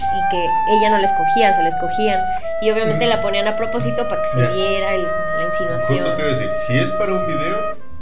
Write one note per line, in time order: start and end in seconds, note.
0.00 0.33 G5
0.33 1.02 A5
1.02 1.69 G5
1.69 2.38 F#5
2.41 3.78 E5
3.78 7.74 D#5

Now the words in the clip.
y que ella no la escogía, se la escogían. Y obviamente Mm. la ponían a propósito para que se Ya. viera el- la insinuación. Justo te iba a decir, si es para un video,